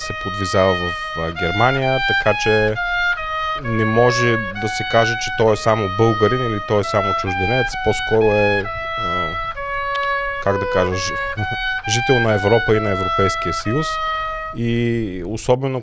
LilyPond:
\new Staff \with { instrumentName = "oboe" } { \time 4/4 \tempo 4 = 132 dis''2. f''4 | g''4 gis''4 f''4 dis''4 | cis''2 fis''2 | dis''2. e''4 |
g''4 fis''4 gis''4 e''4~ | e''4 cis''2 b'4 | cis''4 fis''4 g''4 fis''4 | e''2 dis''2 | }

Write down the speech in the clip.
се подвизава в Германия, така че не може да се каже, че той е само българин или той е само чужденец, по-скоро е, как да кажа, жител на Европа и на Европейския съюз. И особено